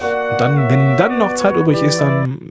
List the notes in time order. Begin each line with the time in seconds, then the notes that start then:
0.00 A#3 F#4 D5 F#5
0.57 C#5 E5
1.09 B3 B4 D5
1.38 C#5
1.69 E3 G4 D5
1.97 E4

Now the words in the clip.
Und dann, wenn dann noch Zeit übrig ist, dann